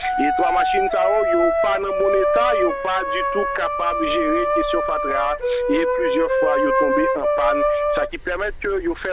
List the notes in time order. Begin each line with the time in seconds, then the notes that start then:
0.00 F#5
0.90 E5
1.82 D5
2.68 C#5
3.59 D5
5.40 B4
6.28 C5
7.20 D5